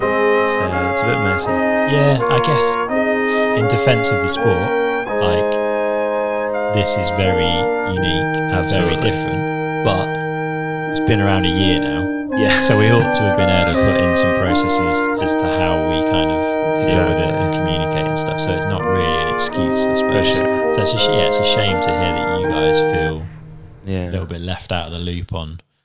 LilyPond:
<<
  \new Staff \with { instrumentName = "trumpet" } { \time 4/4 \tempo 4 = 83 dis''4 f''4 dis''4 cis''4 | dis''4 f''4 g''4 gis''4~ | gis''4 f''2 g''4~ | g''1~ |
g''4 gis''4 g''8 f''8 dis''4 | f''4 g''2.~ | g''2 d''4 dis''4~ | dis''4 f''2 g''4 | }
  \new Staff \with { instrumentName = "horn" } { \time 4/4 gis'2. ais'4 | gis'2 ais'4 c''4~ | c''2 ais'2~ | ais'1~ |
ais'4 c''4 d''4 c''4 | ais'1~ | ais'2~ ais'8 gis'8 g'4~ | g'4 c''4 ais'2 | }
  \new Staff \with { instrumentName = "trombone" } { \time 4/4 c'4 cis'4 dis'4 f'4 | dis'4 cis'2 dis'4~ | dis'2 d'4 dis'4~ | dis'1~ |
dis'2 d'4 g'4 | f'4 dis'2.~ | dis'2 f'4 dis'4~ | dis'2 d'4 ais4 | }
  \new Staff \with { instrumentName = "tuba" } { \time 4/4 gis4 cis'4 c'4 ais4 | c'4 cis'4 ais4 gis4~ | gis2 ais4 dis4~ | dis2. dis'4 |
d'4 c'4 b4 c'4 | d'4 dis'2 dis4~ | dis2 ais4 c'4~ | c'8 ais8 gis4 ais4 dis4 | }
>>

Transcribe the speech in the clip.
it's uh, it's a bit messy. Yeah, I guess in defense of the sport, like this is very unique and very different, but it's been around a year now. Yeah, So we ought to have been able to put in some processes as to how we kind of deal with it and communicate and stuff. So it's not really an excuse, I suppose. sure. So it's a sh- yeah, it's a shame to hear that you guys feel a little bit left out of the loop on.